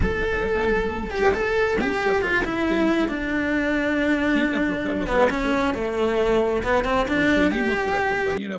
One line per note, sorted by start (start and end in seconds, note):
0.02 1.10 A4
1.10 1.32 G4
1.33 1.77 A4
1.80 2.21 G4
2.21 2.43 F4
2.44 3.08 E4
3.08 5.06 D4
5.06 5.28 B3
5.30 5.74 C#4
5.74 6.62 A3
6.63 6.84 B3
6.84 7.06 C4
7.07 7.51 D4
7.51 8.38 G4